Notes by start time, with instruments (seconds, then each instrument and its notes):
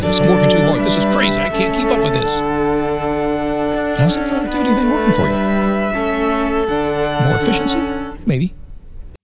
0.00 cello F#3, viola D4, violin A4 D5
0.77 cello G3, violin B4 E5
1.49 cello A3, viola C#4, violin A4
2.22 cello D3, viola D4, violin F#5
3.73 cello D4
4.08 cello C#4
4.46 cello B3, violin B4
4.81 cello A3
5.17 cello G3, violin E5
5.92 cello A3, viola C#4, violin A4
6.67 cello D3, viola D4, violin F#5
7.40 viola C#4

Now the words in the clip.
this? I'm working too hard. This is crazy. I can't keep up with this. How's that productivity thing working for you? More efficiency? Maybe.